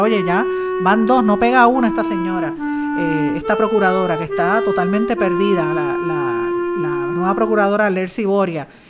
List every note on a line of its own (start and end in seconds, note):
0.00 1.70 F#4
1.70 2.56 E4
2.56 3.41 D4
3.41 4.27 A4
4.28 5.14 G4
5.14 7.69 F4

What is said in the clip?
Oye, ya van dos, no pega una esta señora. Eh, esta procuradora que está totalmente perdida, la, la, la nueva procuradora Lercy Boria,